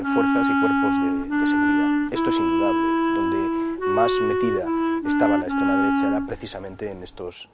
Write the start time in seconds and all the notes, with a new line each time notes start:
0.00 C#4
1.27 D4
2.12 E4
3.77 F#4
4.61 E4
5.01 D4
5.45 C#4